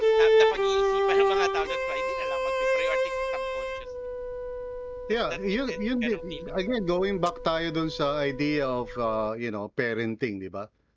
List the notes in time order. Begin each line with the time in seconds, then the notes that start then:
0.00 A4
0.56 G4
1.66 C5
3.83 B4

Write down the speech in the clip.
na, napag-iisipan ng mga tao that's why hindi na lang magpe-pray or at least subconsciously. Yeah, That- yun, yun, feeling. again, going back tayo dun sa idea of, uh, you know, parenting, di ba?